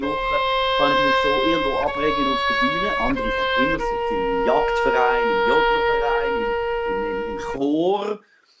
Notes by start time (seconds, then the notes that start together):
0.01 C5
1.86 C#5
3.15 C5
3.79 A#4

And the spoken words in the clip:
Woche, kann ich mich so irgendwo abregen auf der Bühne. Andere sagen immer, sie sind im Jagdverein, im Jodlerverein, im, im, im, im Chor.